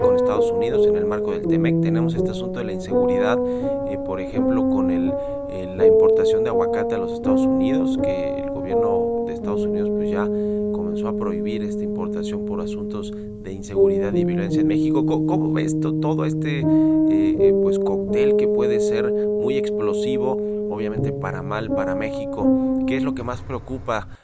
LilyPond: \new Staff \with { instrumentName = "tuba" } { \time 4/4 \tempo 4 = 83 b8 ais8 gis4 e4 fis4 | b4 cis'4 c'4 cis'4 | a4 ais4 c'4 cis'4 | ais4 gis2.~ |
gis2. g8 f8 | dis2. dis'4 | g4 gis2.~ | gis4 cis4 cis'4 c'4 | }